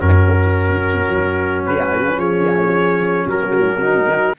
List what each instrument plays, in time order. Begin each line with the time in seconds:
0.00 tuba F#2, trombone C#4, horn F#4, trumpet A#4
1.07 tuba F#3
1.65 trumpet B4
2.16 tuba F3, horn G#4, trumpet C#5
3.26 tuba F#3, horn F#4, trumpet A#4
3.81 trombone D#4